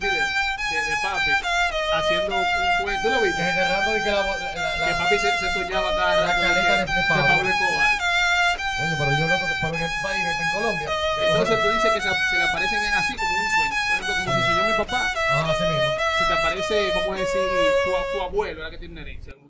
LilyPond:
\new Staff \with { instrumentName = "violin" } { \time 4/4 \tempo 4 = 105 g''4 gis''4 g''8 f''8 dis''4 | f''4 g''2. | f''2 dis''4 f''4 | g''4 gis''4 f''4 g''4~ |
g''4 gis''2 dis''4 | e''4 fis''4 gis''4 a''4 | gis''8 fis''8 e''4 fis''8 e''8 dis''4 | e''4 dis''4 cis''2 | }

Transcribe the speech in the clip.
video de, de papi haciendo un cuento. ¿Tú lo que viste? enterrando y que la, bo- la, la- que papi se, se soñaba cada la rato caleta que- de- de Pablo. Escobar. Coño, pero yo loco, que- pero que va en Colombia. Entonces coge- tú dices que se, se le aparecen en- así como en un sueño. Por ejemplo, como Sí. se soñó mi papá, Ajá, así mismo. se te aparece, vamos a decir, tu, tu abuelo, era que tiene una herencia, como